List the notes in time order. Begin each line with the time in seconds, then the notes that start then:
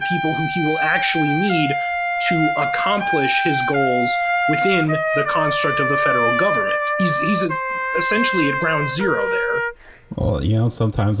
0.00 G5
1.49 F5
3.00 G5
3.73 F5
4.88 D#5
5.25 D5
7.49 C5
8.99 A#4